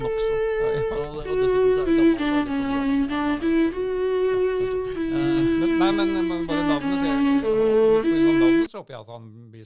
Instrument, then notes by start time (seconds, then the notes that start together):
viola
0.00 A4
1.25 F#4
1.86 E4
2.18 D4
2.46 C#4
3.08 D4
3.41 E4
3.72 F#4
4.95 E4
6.48 D4
6.80 C#4
7.42 A3
8.03 E4